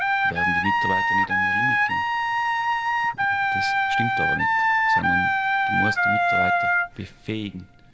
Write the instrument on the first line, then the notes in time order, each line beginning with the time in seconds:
trumpet
0.00 G5
0.34 G#5
0.64 A#5
1.28 G#5
1.88 A#5
3.17 G5
4.39 A5
5.02 G5
5.95 F5